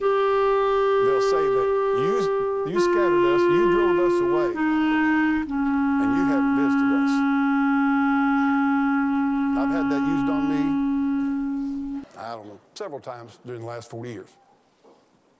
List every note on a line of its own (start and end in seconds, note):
0.00 2.73 G4
2.73 4.53 F4
4.53 5.44 D#4
5.46 12.04 C#4